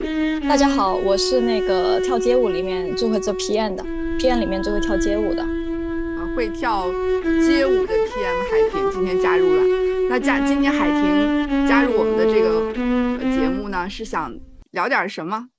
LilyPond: \new Staff \with { instrumentName = "viola" } { \time 4/4 \tempo 4 = 141 dis'4 cis'4 fis'2~ | fis'1~ | fis'4 e'2.~ | e'1 |
fis'4 e'4 fis'8 a'8 b'4 | a'8 g'8 fis'2. | cis'4 d'2 cis'4 | a2 b4 c'4 | }